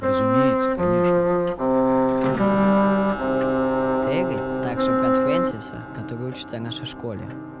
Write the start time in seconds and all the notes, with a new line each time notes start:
0.01 C4
0.76 F3
1.57 C3
2.38 G3
3.17 C3
4.75 C4